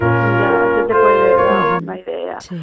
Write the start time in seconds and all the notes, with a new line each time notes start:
0.00 A#2 C#4 F4 A#4
0.48 A#3
0.90 A3 F4 C5
1.37 A#3 C#5
1.59 A#4